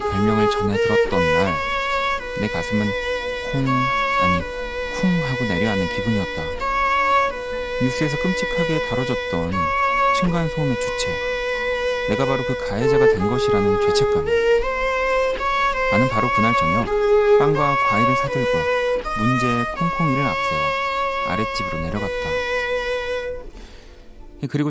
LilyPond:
\new Staff \with { instrumentName = "viola" } { \time 4/4 \tempo 4 = 82 gis'4 ais'8 b'8 cis''4 b'4~ | b'4 cis''4 b'2~ | b'4 cis''4 b'2~ | b'4 cis''4 b'2~ |
b'4. a'8 gis'4. ais'8 | c''4 cis''8 c''8 cis''4 gis'4 | cis''4 b'4 dis''4 cis''4~ | cis''2 b'2 | }